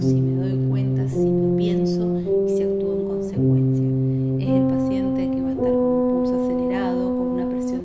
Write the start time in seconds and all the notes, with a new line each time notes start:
0.00 C3
1.13 F3
2.24 G3
3.35 C3
4.44 C4
5.58 B3